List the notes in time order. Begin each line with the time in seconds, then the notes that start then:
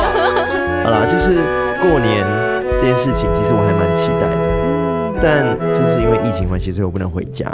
0.00 B3 F#4 D5 G#5
0.46 C#4 F4 C#5
0.67 D4
0.88 F#4 A4 F#5
1.33 B3 D5 G#5
1.75 C#4 F4 C#5
1.96 B3
2.18 A3 F#4 F#5
2.61 B3 B4 D#5
3.05 E3 G#4 E5
5.12 B2 D#4 F#5
5.38 A4
5.58 E3 B3 G#4 E5
5.98 A3 C#4 A4